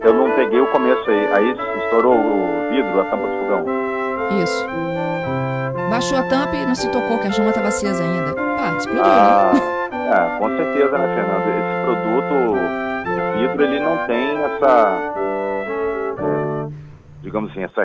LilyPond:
<<
  \new Staff \with { instrumentName = "trumpet" } { \time 4/4 \tempo 4 = 115 a'8 b'8 cis''4 d''4 e''4 | f''2. e''4 | f''4 g''2 a''4~ | a''4 g''4 f''4 e''4 |
f''4 g''4 a''4 g''8 f''8 | e''4 f''2. | g''4 a''16 f''16 fis''16 f''16 g''4 a''8 g''8 | fis''4 e''2 d''4 | }
  \new Staff \with { instrumentName = "horn" } { \time 4/4 e'4 a'4 gis'4 a'4~ | a'2 g'2 | a'8 b'8 c''2.~ | c''4 b'4 c''2~ |
c''8 b'8 c''2 d''4 | c''1 | e''4 c''4 d''4 a'4~ | a'4 b'4 a'8 g'8 fis'4 | }
  \new Staff \with { instrumentName = "trombone" } { \time 4/4 cis'8 d'8 e'4 d'4 e'4 | d'2. c'4~ | c'4. d'8 e'4 f'4 | e'4 d'4 a'4 g'4 |
f'4 g'4 f'4 d'4 | g'4 a'2. | g'4 a'4 g'8 f'8 e'4 | d'2 cis'4 a4 | }
  \new Staff \with { instrumentName = "tuba" } { \time 4/4 a2 b4 cis'4 | d'2 b4 c'4 | a4 e4 c4 f4~ | f4 g4 a8 b8 c'4 |
d'4 e'4 f'4 b4 | c'4 f2. | c'4 f4 b4 cis'4 | d'4 g4 a4 d4 | }
>>